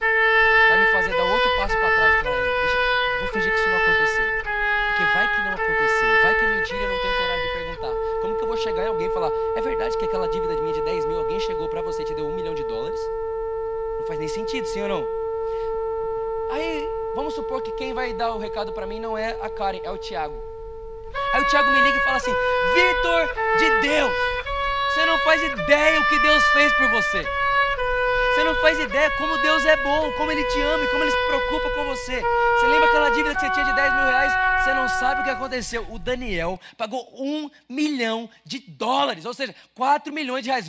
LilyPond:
\new Staff \with { instrumentName = "oboe" } { \time 4/4 \tempo 4 = 54 a'4 b'8 a'8 b'4 a'4 | gis'4 a'4 b'4 a'4~ | a'1~ | a'1~ |
a'2. cis''4 | b'4 a'8 b'8 cis''4 d''4~ | d''8 cis''8 b'4 cis''4 b'4~ | b'4 ais'4 fis'2 | }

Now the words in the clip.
vai me fazer dar outro passo para trás e falar: é, deixa, eu vou fingir que isso não aconteceu. Porque vai que não aconteceu, vai que é mentira e eu não tenho coragem de perguntar. Como que eu vou chegar em alguém e falar: é verdade que aquela dívida de minha de 10 mil, alguém chegou para você e te deu um milhão de dólares? Não faz nem sentido, sim ou não? Aí Vamos supor que quem vai dar o recado para mim não é a Karen, é o Tiago. Aí o Tiago me liga e fala assim: Vitor de Deus, você não faz ideia o que Deus fez por você. Você não faz ideia como Deus é bom, como Ele te ama e como Ele se preocupa com você. Você lembra aquela dívida que você tinha de 10 mil reais? Você não sabe o que aconteceu. O Daniel pagou um milhão de dólares, ou seja, 4 milhões de reais.